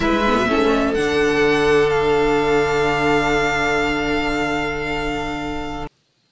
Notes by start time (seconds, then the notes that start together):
0.00 G#3 E4 B4 E5
0.26 B3
0.47 A3 C#4 A4
0.94 D3 D4 F#5
1.89 F5